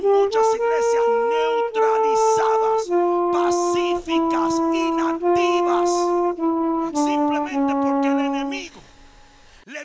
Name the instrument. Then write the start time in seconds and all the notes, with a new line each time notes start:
saxophone
0.00 G4
0.29 A4
0.57 A#4
1.70 A4
2.84 F4
4.03 E4
5.18 F4
6.34 E4
6.90 D4
7.47 C#4